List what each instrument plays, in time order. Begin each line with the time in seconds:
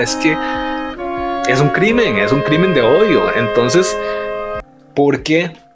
0.00 bassoon C4, clarinet D#4, oboe D#5, flute G#5
0.93 bassoon C#4, clarinet F4, oboe C#5, flute F5
1.40 clarinet F#4
1.85 bassoon G#3, clarinet G#4, oboe C5, flute D#5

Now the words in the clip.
Es que es un crimen, es un crimen de odio. Entonces, ¿por qué